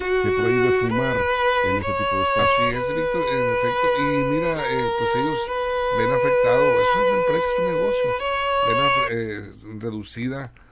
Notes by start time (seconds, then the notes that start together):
0.00 F#4
0.89 B4
1.82 C#5
2.73 B4
4.56 A#4
5.48 B4
8.19 C#5